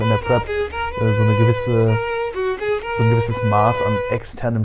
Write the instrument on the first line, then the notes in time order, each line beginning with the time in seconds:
violin
0.00 B4
0.22 A#4
0.47 G#4
0.71 A#4
0.92 B4
1.86 A#4
2.34 F#4
2.59 G#4
2.81 A#4
3.30 B4